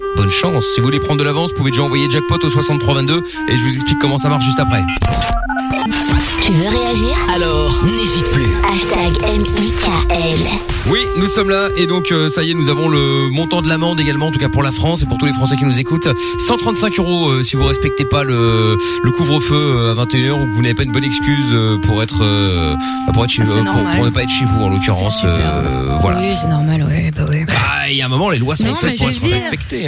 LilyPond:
\new Staff \with { instrumentName = "clarinet" } { \time 4/4 \tempo 4 = 72 g'2 f'2 | dis'8 d'8 c'4 ais8 c'8 d'8 e'8 | f'1~ | f'4 g'2 f'4 |
dis'2 c'4 f'4~ | f'4 g'4 f'2 | dis'4 d'4 dis'8 d'8 c'4 | d'4 c'4 a8 ais16 c'16 ais4 | }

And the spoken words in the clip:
Bonne chance. Si vous voulez prendre de l'avance, vous pouvez déjà envoyer jackpot au 6322 et je vous explique comment ça marche juste après. Tu veux réagir? Alors, n'hésite plus. Hashtag M-I-K-L. Oui, nous sommes là et donc euh, ça y est, nous avons le montant de l'amende également, en tout cas pour la France et pour tous les Français qui nous écoutent. 135 euros euh, si vous respectez pas le, le couvre-feu euh, à 21h ou que vous n'avez pas une bonne excuse euh, pour être euh, bah, pour être chez Ah, euh, pour, ne pas être chez vous en l'occurrence. Euh, voilà. Oui, c'est normal, ouais, bah ouais. Ah, il y a un moment, les lois sont Non, faites pour être respectées.